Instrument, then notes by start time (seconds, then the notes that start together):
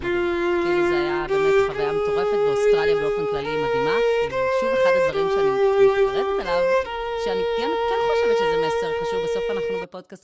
violin
0.02 F4
1.28 G4
1.74 G#4
3.44 A#4
4.31 C5
5.12 G4
6.44 C5
6.84 A#4